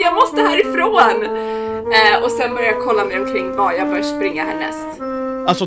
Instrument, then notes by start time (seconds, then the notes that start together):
bassoon
0.00 E4
0.31 D4
0.61 C4
0.91 A#3
1.22 A3
1.83 A#3
2.47 B3
3.11 C4
3.76 D4
4.34 D#4
4.98 C4